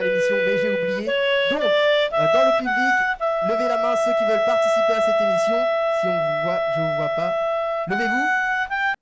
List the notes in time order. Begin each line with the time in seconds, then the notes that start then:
0.00 B4
1.06 C#5
1.58 D5
2.10 E5
2.64 F#5
3.19 E5
7.89 F#5
8.68 G5